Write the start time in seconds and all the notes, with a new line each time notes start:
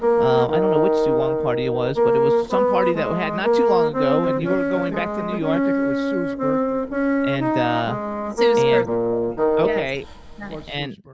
0.00 A#3
0.47 D#3
1.94 A#3
2.49 B3
2.94 G#3
3.42 A#3
3.92 C4
4.43 C#4
4.91 G#3
5.40 C#4
6.37 C4
6.90 C#4
7.39 D#4
7.85 G#3
8.36 A#3
8.85 A#2
9.36 D#3